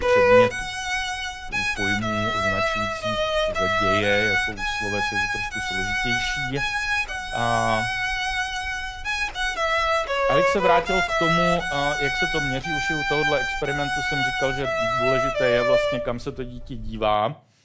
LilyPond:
\new Staff \with { instrumentName = "violin" } { \time 4/4 \tempo 4 = 119 b'4 fis''2 gis''8 fis''8 | e''2 dis''4 e''4 | fis''4 gis''2 fis''4~ | fis''4 gis''4 fis''2~ |
fis''2 gis''8 fis''8 e''4 | cis''4 b'8 f''8 e''4 fis''4~ | fis''4 g''2 fis''4~ | fis''4 e''4. d''4. | }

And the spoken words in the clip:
předmětu. U pojmů označujících děje, jako u sloves, je to trošku složitější. A Abych se vrátil k tomu, jak se to měří, už i u tohohle experimentu jsem říkal, že důležité je vlastně, kam se to dítě dívá.